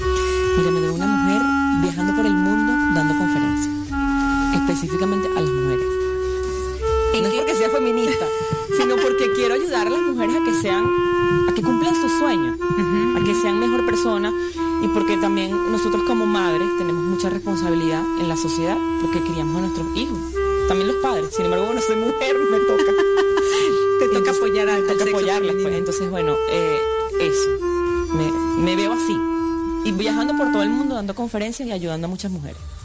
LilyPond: \new Staff \with { instrumentName = "clarinet" } { \time 4/4 \tempo 4 = 62 fis'4 cis'4 d'2 | cis'4 fis'2 a'4~ | a'4 g'4 f'8 e'8 f'4 | e'4 f'2 e'4 |
f'2 e'2~ | e'4 g'4 a'4 g'4~ | g'2. a'4 | g'8 f'8 e'2 d'4 | }